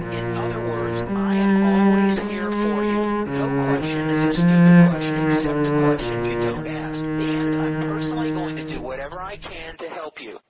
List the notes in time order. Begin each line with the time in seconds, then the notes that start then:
0.00 A#2
1.07 G3
2.19 G#3
3.26 C#3
3.80 D#3
4.36 F3
4.90 D#3
5.43 D3
6.00 A#2
6.56 D#3